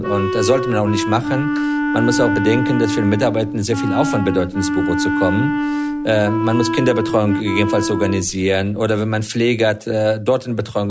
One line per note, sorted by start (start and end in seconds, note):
0.00 0.81 F#4
0.81 1.20 E4
1.20 3.65 D4
3.68 4.50 C#4
4.50 6.22 D4
6.22 7.21 E4
7.21 7.42 D4
7.43 8.24 E4